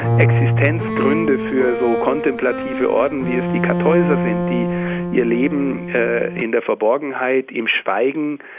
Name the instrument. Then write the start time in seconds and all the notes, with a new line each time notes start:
double bass
0.00 A#2
0.79 A3
1.63 A#3
2.40 C4
3.21 F3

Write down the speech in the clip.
Existenzgründe für so kontemplative Orden, wie es die Kartäuser sind, die ihr Leben äh, in der Verborgenheit, im Schweigen